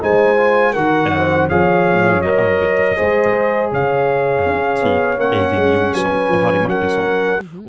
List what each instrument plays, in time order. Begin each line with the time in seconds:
0.00 tuba G#3, trombone D#4, horn C5, trumpet G#5
0.36 trombone F4
0.73 tuba D#3, trombone F#4, horn A#4, trumpet F#5
1.15 horn C5
1.49 tuba F3, trombone G#4, horn C#5, trumpet F5
2.21 tuba F#3, trombone A#4, trumpet D#5
2.96 tuba G#3, trombone G#4, horn C5
3.71 tuba C#3, horn C#5, trumpet F5
4.45 tuba C#4
4.81 tuba B3
5.17 tuba A#3, trombone C#4, trumpet F#5
5.55 tuba G#3
5.93 tuba F#3, horn B4, trumpet G#5
6.28 tuba F3
6.66 tuba F#3, horn A#4, trumpet F#5